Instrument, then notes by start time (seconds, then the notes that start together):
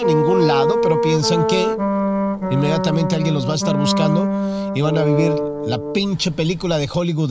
bassoon
0.00 A#3
1.20 A3
1.77 G3
2.41 F#3
3.58 G3
4.78 D3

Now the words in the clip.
a ningún lado, pero piensan que inmediatamente alguien los va a estar buscando y van a vivir la pinche película de Hollywood